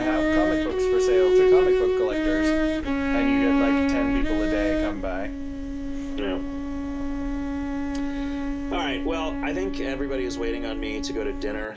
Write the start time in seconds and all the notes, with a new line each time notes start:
0.00 D#4
0.71 F#4
2.10 D#4
2.84 C#4
4.24 D#4
4.93 C#4